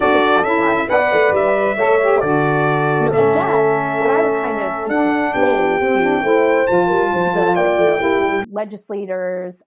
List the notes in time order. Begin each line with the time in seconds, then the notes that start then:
0.00 D4 F#4 A4 D5
0.42 C#4 E4 E5
0.88 B3 B4 D5 F#5
1.11 A3
1.31 G3 E5
1.76 A3 A4 C#5
2.01 G4
2.20 D3 F#4 A4 D5
3.10 A3 C#4 E5
4.87 D4 F#5
5.33 B3 G4 G5
5.80 C4
6.01 D4
6.22 A3 E4 C5
6.66 F3 F4 A5
6.86 G3 A#4
7.12 F3 C5
7.34 A4
7.55 A#3 D5 G5
7.77 A3
7.97 A#3 E4 G4
8.19 G3